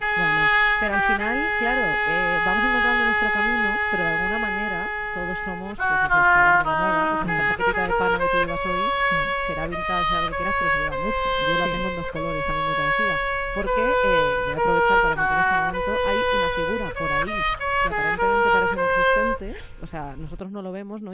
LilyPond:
\new Staff \with { instrumentName = "oboe" } { \time 4/4 \tempo 4 = 99 gis'4. g'8 gis'2~ | gis'1~ | gis'4. fis'8 f'4 dis'4 | gis'8 ais'16 gis'16 ais'8 c''8 cis''2 |
dis''4 cis''4 c''2 | cis''2~ cis''8 b'4. | ais'4 fis'4 b'2 | cis''8 dis''8 cis''8 gis'8 ais'4 c''4 | }